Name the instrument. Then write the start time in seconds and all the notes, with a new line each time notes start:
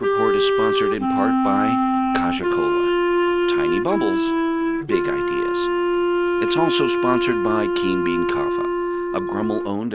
clarinet
0.00 G4
0.98 C4
2.40 F4
3.86 E4
4.88 F4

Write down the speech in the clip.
Report is sponsored in part by Kaja-Kola. Tiny bubbles, big ideas. It's also sponsored by Keenbean Kaffa, a Grummle owned